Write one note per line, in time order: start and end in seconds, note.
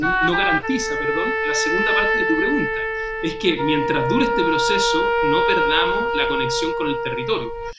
0.01 0.31 F#4
0.31 0.60 G4
0.62 3.56 A4
3.56 7.72 A#4